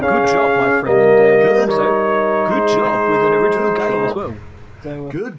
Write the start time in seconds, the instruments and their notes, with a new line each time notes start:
0.00 tuba C#4, trombone C#4, horn G#4, trumpet F5
0.84 tuba G3, trombone A#3, horn A#4, trumpet D#5
1.67 trombone D#4, trumpet C#5
2.50 tuba G#3, horn G#4, trumpet C5